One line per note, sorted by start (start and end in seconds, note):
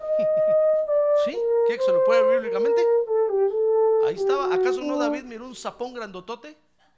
0.00 0.87 D#5
0.87 1.31 D5
1.33 1.77 A#4
1.77 2.42 C5
2.42 3.07 A#4
3.07 3.29 A4
3.29 3.49 G4
3.49 4.15 A4
4.16 4.37 G4
4.37 4.80 F#4
4.80 5.24 D4